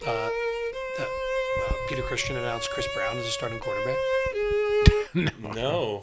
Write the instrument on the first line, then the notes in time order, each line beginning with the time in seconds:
violin
0.01 A#4
0.72 C5
2.17 C#5
3.61 C5
4.32 G#4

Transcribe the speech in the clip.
Uh, that uh, Peter Christian announced Chris Brown as a starting quarterback. no.